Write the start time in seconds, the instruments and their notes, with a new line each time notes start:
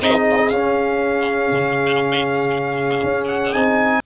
0.00 tuba C4, trombone D#4, horn G#4, trumpet D#5
0.49 tuba C#4, trombone C#4, trumpet F5
1.51 tuba C#3
3.03 tuba C#4
3.27 trumpet F#5
3.52 tuba C4, trombone D#4, trumpet G#5